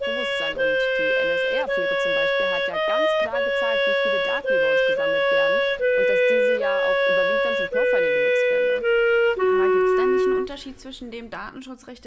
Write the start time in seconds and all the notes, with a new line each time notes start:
0.00 C#5
0.56 C5
1.67 C#5
2.72 D#5
3.32 C#5
4.43 C5
4.96 C#5
5.79 B4
6.60 C#5
7.71 B4
8.81 A#4
9.36 F#4